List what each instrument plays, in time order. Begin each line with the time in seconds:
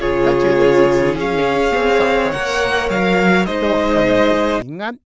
0.00 cello C#3, viola F4, violin G#4 C#5
1.15 cello C#4, viola G#4, violin C#5 F5
1.75 cello C4
2.31 cello A#3, viola A#4, violin F#5
2.89 cello F#3, violin F5
3.45 cello G#3, viola D#4, violin C5 D#5